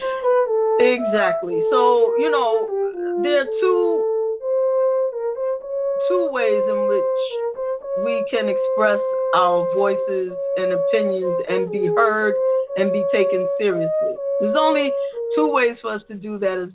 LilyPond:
\new Staff \with { instrumentName = "horn" } { \time 4/4 \tempo 4 = 123 c''8 b'8 a'4 e''4 a'4 | ais'4 a'8 g'8 f'4 a'4~ | a'4 c''4. ais'8 c''8 cis''8~ | cis''4 c''2 ais'8 c''8 |
cis''4 c''2.~ | c''4 cis''2 c''8 ais'8 | gis'4 c''4 cis''2 | dis''4 cis''2 ais'4 | }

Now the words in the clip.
Exactly. So, you know, there are two two ways in which we can express our voices and opinions and be heard and be taken seriously. There's only two ways for us to do that as